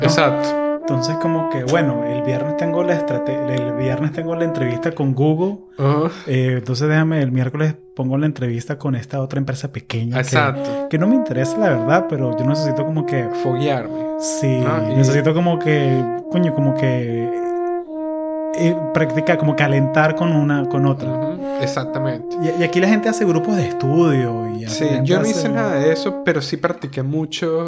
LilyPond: \new Staff \with { instrumentName = "horn" } { \time 4/4 \tempo 4 = 73 d'4 e'4 d'2~ | d'4 e'4 fis'2~ | fis'1~ | fis'8. cis'8 dis'8 e'4 dis'4 f'16~ |
f'8. dis'2 f'4 dis'16~ | dis'8. f'4 dis'2~ dis'16~ | dis'4 f'8 dis'8 cis'8 dis'8 f'4~ | f'2 dis'8 cis'4. | }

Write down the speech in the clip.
¿no? Exacto. Entonces, como que, bueno, el viernes tengo la el viernes tengo la entrevista con Google. Eh, entonces, déjame, el miércoles pongo la entrevista con esta otra empresa pequeña. que- Exacto. Que, no me interesa, la verdad, pero yo necesito como que. Foguearme. Sí, Ah, y- necesito como que. Coño, como que. Eh, practicar, como calentar con una, con otra. Ujú, Exactamente. y, y aquí la gente hace grupos de estudio y hace- Sí, yo no hace- hice nada de eso, pero sí practiqué mucho.